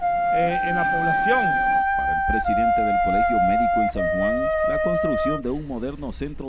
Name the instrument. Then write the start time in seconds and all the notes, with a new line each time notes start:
flute
0.00 F5
0.48 G5
2.44 F5
3.94 D#5